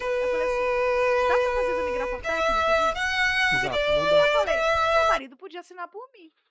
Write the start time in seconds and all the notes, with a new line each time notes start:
0.00 B4
2.24 E5
2.95 F#5
3.72 D5
4.46 E5